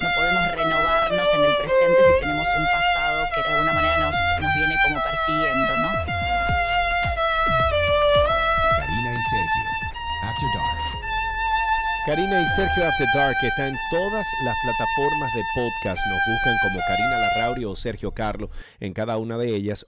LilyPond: \new Staff \with { instrumentName = "violin" } { \time 4/4 \tempo 4 = 109 f''4 e''4 d''4 c''4 | f''2 e''4. f''8 | g''4 e''2 f''4~ | f''4 e''4 d''4 e''4 |
a''2 ais''2 | a''2 g''2~ | g''4 a''2.~ | a''4 g''4. f''4. | }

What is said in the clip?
No podemos renovarnos en el presente si tenemos un pasado que de alguna manera nos, nos viene como persiguiendo, ¿no? Karina y Sergio, After Dark. Karina y Sergio After Dark está en todas las plataformas de podcast. Nos buscan como Karina Larrauri o Sergio Carlo en cada una de ellas.